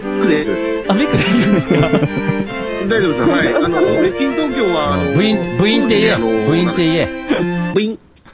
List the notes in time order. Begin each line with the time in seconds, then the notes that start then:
0.00 G3 B3 D4 G4
0.41 A3 E4 A4 C5
0.82 B3 D4 G4 D5
1.22 C4 E5
1.64 A3 A4 F5
2.03 G3 D4 A#4 G5
2.46 A3 C4 C5 F5
2.66 F4 D#5
2.87 A#3 A#4 D5
3.67 A3 C5
4.08 A#3 A#4 D5
4.30 E5
4.47 A3 C5 F5
4.90 A#3 D5 G5
5.10 C4 E4 C5
5.30 F3 F4 A5
5.55 G3
5.71 A3
5.94 F3
6.12 C4 E4 G5
7.35 F3 F4 A5
7.56 D4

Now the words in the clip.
クです。あ、メックでいいんですか？大丈夫です。はい。あの、メックイン東京は、あの、部員、部員って言え。部員って言え。部員。